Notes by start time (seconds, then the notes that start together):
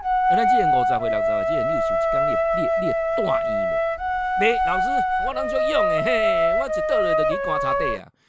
0.00 F#5
0.98 E5
3.97 F#5
5.32 D#5
5.97 E5
6.66 D#5
7.30 C#5